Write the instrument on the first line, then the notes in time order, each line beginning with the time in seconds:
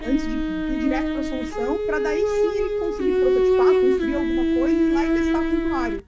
viola
0.00 D#4
1.51 G#4
2.99 F#4
3.99 E4